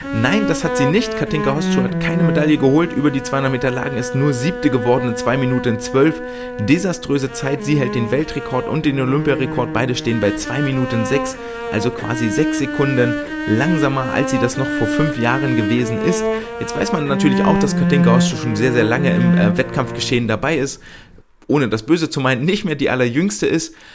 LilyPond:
\new Staff \with { instrumentName = "cello" } { \time 4/4 \tempo 4 = 95 cis'4 b8 a8 gis8 fis8 e4 | b1~ | b2.~ b8 ais8 | gis4 ais4 dis2 |
dis'8 d'8 c'4 ais4 dis'4 | d'4 dis'4 c'4 d'4 | dis'4 a4 ais4 g4 | f4 dis4 f4 ais,4 | }